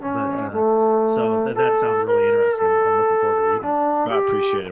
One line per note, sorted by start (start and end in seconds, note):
0.00 0.51 C#4
0.51 1.55 A3
1.55 2.06 A4
2.06 2.58 A#4
2.58 3.61 A4
3.62 4.10 D4
4.10 4.62 G4